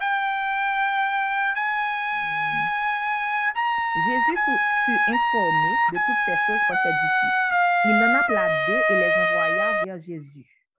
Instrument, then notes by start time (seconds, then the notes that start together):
trumpet
0.00 G5
1.55 G#5
3.55 A#5
4.35 G#5
5.12 A#5
5.94 G#5
6.72 F#5
7.51 F5
8.28 D#5